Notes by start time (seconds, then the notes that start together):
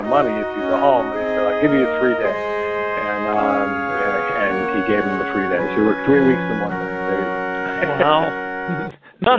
0.00 D#4 F#4 D#5
0.56 C#4
1.12 C4 G#4
1.66 A#3 A#4
2.22 G#3 G#4 C5
3.34 C#4 C#5 F5
3.88 B3
4.44 A#3 C#4 F#5
4.99 G#3
5.56 F#3 B4 G#5
6.13 F3
6.68 F#3 A#4 F#5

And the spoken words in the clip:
of money if you go home, and he said, I'll give you a free day. And um and he gave him the free day. So he worked three weeks in one day. There you go. Wow. not